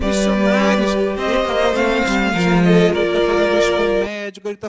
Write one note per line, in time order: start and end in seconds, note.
0.01 1.16 G3
0.01 1.73 G4
0.01 1.15 B4
0.01 1.17 D5
1.15 1.45 C4
1.15 2.32 C5
1.15 1.75 D#5
1.45 1.73 A#3
1.73 2.02 A3
1.73 2.31 C4
1.73 2.63 F5
2.07 2.33 G3
2.33 2.91 F3
2.33 4.07 F4
2.33 2.62 A#4
2.63 2.92 A4
2.63 2.92 D#5
2.92 4.07 A#3
2.92 4.07 A#4
2.92 4.07 D5